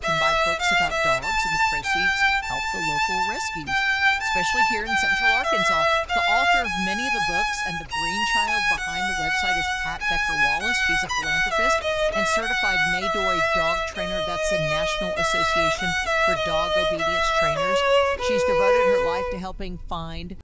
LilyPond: \new Staff \with { instrumentName = "violin" } { \time 4/4 \tempo 4 = 99 e''4 f''8 e''8 a''4 g''4 | a''2 g''4 a''4 | g''4 e''4 f''4 gis''4~ | gis''4 ais''4 gis''8 fis''4.~ |
fis''8 gis''4 fis''8. b''16 fis''8 e''8 dis''8 | e''8 fis''4 e''4. dis''4~ | dis''4 e''4 fis''8 e''8 dis''4 | e''4 cis''4 b'2 | }